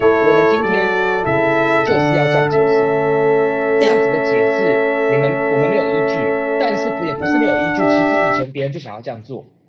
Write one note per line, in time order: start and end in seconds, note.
0.00 0.62 A3
0.00 0.60 E4
0.00 7.77 A4
0.00 0.62 C#5
0.62 1.25 F#3
0.62 1.23 F#4
0.62 1.24 D5
1.23 1.88 C#3
1.23 1.85 E4
1.23 1.86 E5
1.86 2.50 D3
1.86 2.49 D4
1.86 2.49 F#5
2.49 7.19 A3
2.49 7.18 C#4
2.49 7.20 E5
7.18 8.43 D4
7.18 7.79 F#5
7.77 8.40 G4
7.77 8.41 E5